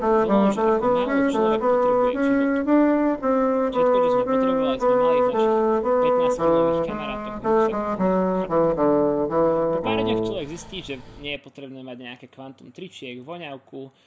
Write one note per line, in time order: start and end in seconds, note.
0.00 0.27 A3
0.27 0.54 G3
0.55 0.80 A3
0.80 1.05 B3
1.05 1.32 C#4
1.32 1.59 A3
1.59 2.12 B3
2.12 2.65 C#4
2.65 3.18 D4
3.21 3.72 C4
3.72 4.25 B3
4.25 4.78 C4
4.79 5.32 B3
5.32 5.82 A3
5.82 6.35 B3
6.37 6.87 E3
6.87 7.40 G#3
7.43 7.69 A3
7.71 7.97 G#3
7.98 8.48 F#3
8.48 8.75 E3
8.75 9.28 D3
9.28 9.81 E3
9.82 10.35 A2